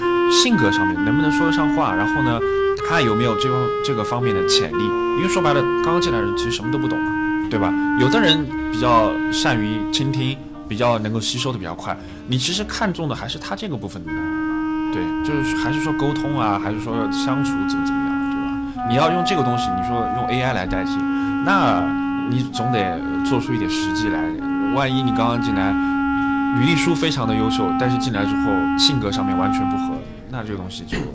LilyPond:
\new Staff \with { instrumentName = "clarinet" } { \time 4/4 \tempo 4 = 64 f'8 dis'8 d'4 dis'8 g'8 gis'4~ | gis'8 g'8 f'2 dis'4 | d'4 dis'2 d'4~ | d'2. dis'4~ |
dis'2 cis'2 | b2 cis'2 | b8 cis'8 dis'4 cis'8 c'8 cis'4~ | cis'4 c'4 cis'4 c'4 | }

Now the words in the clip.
性格上面能不能说得上话，然后呢？他有没有这方这个方面的潜力？因为说白了，刚刚进来的人其实什么都不懂嘛，对吧？有的人比较善于倾听，比较能够吸收的比较快。你其实看重的还是他这个部分的能力，对，就是还是说沟通啊，还是说相处怎么怎么样，对吧？你要用这个东西，你说用 AI 来代替，那你总得做出一点实际来。万一你刚刚进来，履历书非常的优秀，但是进来之后性格上面完全不合，那这个东西就